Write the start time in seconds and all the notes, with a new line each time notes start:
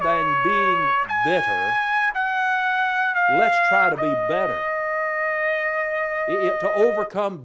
0.00 C#5
1.08 G#5
2.14 F#5
3.14 F5
3.97 D#5